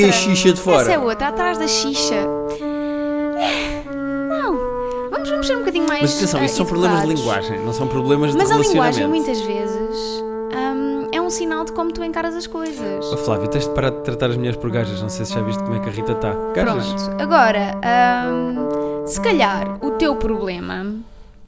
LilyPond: \new Staff \with { instrumentName = "bassoon" } { \time 4/4 \tempo 4 = 94 fis4 gis4 a4 d4 | d'2 cis'4 b4 | cis'4 d'4 a2~ | a1~ |
a1 | d2. fis4 | g4 a4 g2 | fis8 e8 d4 g4 a4 | }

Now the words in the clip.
aqui a xixa de fora. Essa é outra, atrás da xixa. É, Não, vamos, vamos ser um bocadinho mais Mas atenção, ah, isso são problemas de linguagem, não são problemas Mas de a relacionamento. linguagem muitas vezes hum, é um sinal de como tu encaras as coisas. Ó Flávio, tens de parar de tratar as mulheres por gajas. Não sei se já viste como é que a Rita está. Gajas. Pronto, agora, hum, se calhar o teu problema